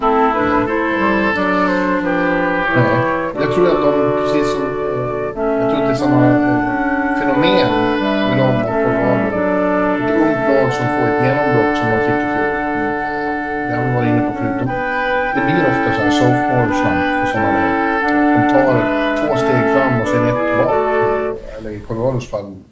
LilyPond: <<
  \new Staff \with { instrumentName = "flute" } { \time 4/4 \tempo 4 = 90 a'8 b'8 c''4 d''8 c''8 b'4 | cis''4 d''2. | e''4 fis''2. | e''2 d''4 e''4 |
fis''1~ | fis''2 g''2 | fis''4 g''2 fis''4 | e''2 d''2 | }
  \new Staff \with { instrumentName = "oboe" } { \time 4/4 e'4 a'2 g'4~ | g'4 a'2.~ | a'2. b'4~ | b'4 a'2.~ |
a'1~ | a'2 b'4 a'4~ | a'4 b'4 a'2 | b'4 a'4. gis'8 a'4 | }
  \new Staff \with { instrumentName = "clarinet" } { \time 4/4 c'8 d'8 e'4 d'2 | e'4 fis'2. | cis'4 d'2.~ | d'4 cis'4 d'4. cis'8 |
d'1~ | d'2. e'4 | d'2 e'4 d'4~ | d'4 cis'4 d'8 e'8 fis'4 | }
  \new Staff \with { instrumentName = "bassoon" } { \time 4/4 a4. g8 fis4 f4 | e4 d2. | a4 d'4 cis'4 b8 a8 | g4 a8 g8 fis4 a4 |
d1~ | d4 d'8 cis'8 b4 cis'4 | d'4 b4 cis'4 d'4 | gis4 a4 b4 a4 | }
>>